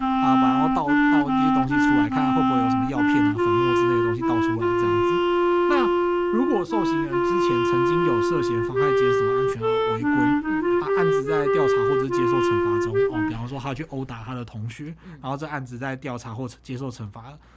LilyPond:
\new Staff \with { instrumentName = "clarinet" } { \time 4/4 \tempo 4 = 144 c'2 d'4 c'4 | d'4 c'2 d'4 | f'2 e'4 f'4~ | f'1 |
e'4 f'2.~ | f'4 g'2 a'4 | d'4 dis'8 f'8 g'4 gis'8 g'8~ | g'4 f'2 g'8 dis'8 | }